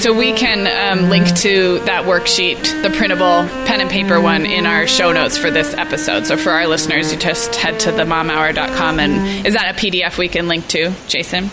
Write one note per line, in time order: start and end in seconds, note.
0.00 0.45 A3
0.48 0.92 A#3
0.92 1.37 F3
1.39 2.60 A#3
2.60 3.04 D#4
3.04 3.48 D4
3.48 3.93 C4
3.95 4.40 G3
4.41 4.84 G#3
4.84 5.29 C4
5.30 5.72 D4
5.72 6.72 D#4
6.75 7.17 D#3
7.17 7.62 A#3
7.66 8.08 A3
8.08 8.53 A#3
8.55 8.98 C4
8.98 9.43 G3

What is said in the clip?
So we can um, link to that worksheet, the printable pen and paper one, in our show notes for this episode. So for our listeners, you just head to themomhour.com, and is that a PDF we can link to, Jason?